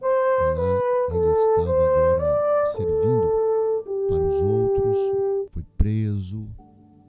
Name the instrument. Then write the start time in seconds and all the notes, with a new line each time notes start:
horn
0.01 C5
0.56 B4
1.11 A4
1.66 C5
2.18 D5
2.74 A4
3.86 G4